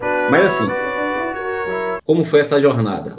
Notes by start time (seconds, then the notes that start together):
0.00 B3 D4 F#4 B4
0.33 E4 C#5
0.67 F#4 B4 D5
0.82 C#4
0.96 D4
1.17 E4
1.33 F#4 A#4 C#5
1.65 F#3 E4